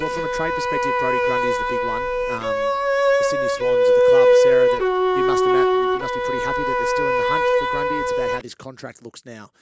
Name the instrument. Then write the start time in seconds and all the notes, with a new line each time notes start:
violin
0.00 B4
2.42 C#5
3.60 B4
4.79 F#4
5.99 B4